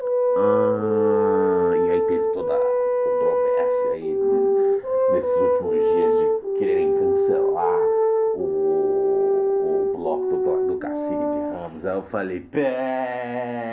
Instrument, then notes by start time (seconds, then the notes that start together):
horn
0.00 B4
0.79 A4
2.38 B4
4.00 G4
4.83 C5
5.21 B4
5.61 A4
6.42 G4
7.59 A4
8.38 G4
10.00 F#4
10.80 D4